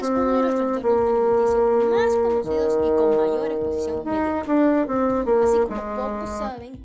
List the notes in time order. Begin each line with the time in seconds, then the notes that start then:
0.00 C4
0.82 A#3
2.43 D#3
4.04 D#4
4.46 D4
4.87 C4
5.25 A#3
5.69 G#3